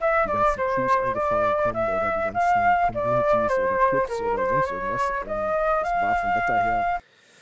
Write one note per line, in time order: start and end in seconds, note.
0.01 0.27 E5
0.27 0.56 D5
0.57 1.14 C5
1.14 1.72 D5
1.73 2.31 E5
2.33 2.91 F5
2.94 3.48 D5
3.48 4.06 C5
4.08 4.36 A#4
4.36 4.65 C5
4.65 5.23 C#5
5.26 5.83 D#5
5.83 7.00 F5